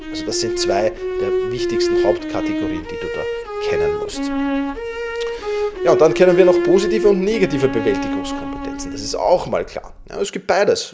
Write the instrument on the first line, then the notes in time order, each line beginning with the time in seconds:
viola
0.00 D#4
0.30 F4
0.97 F#4
1.57 F4
2.18 D#4
2.84 A#4
3.44 G#4
4.13 C#4
4.75 A#4
5.41 G#4
5.75 F#4
6.05 F4
7.29 C#4